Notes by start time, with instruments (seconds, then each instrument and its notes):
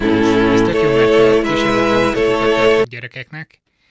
0.00 cello A2, viola C#4, violin E4 A4
0.70 cello A3, viola E4, violin A4 C#5
1.42 cello G#3, violin B4 E5
2.14 cello A3, violin A4 C#5